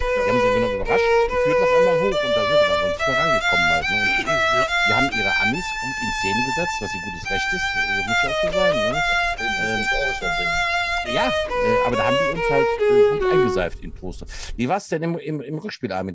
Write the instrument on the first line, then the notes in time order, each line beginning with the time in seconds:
violin
0.00 B4
0.85 A#4
1.29 B4
2.11 D5
2.99 E5
3.40 F5
3.81 G5
4.26 E5
4.68 F5
5.11 G5
5.53 A5
7.25 G5
8.07 F5
8.27 D#5
8.52 D5
8.72 D#5
8.93 F5
9.37 G5
10.21 F5
11.05 D#5
11.49 B4
11.92 C#5
12.35 A#4
12.78 G#4
13.20 F#4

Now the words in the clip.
Ja. Die haben uns im Grunde überrascht. Die führten auf einmal hoch und da sind wir dann noch nicht mehr rangekommen halt. Ne? Und ja. die haben ihre Amis gut in Szene gesetzt, was ihr gutes Recht ist. Das muss ja auch so sein. Ne? Ja, eben, das ähm, musst du auch erstmal bringen. Ja, äh, aber da haben die uns halt äh, gut eingeseift in Poster. Wie war es denn im, im, im Rückspiel, Armin?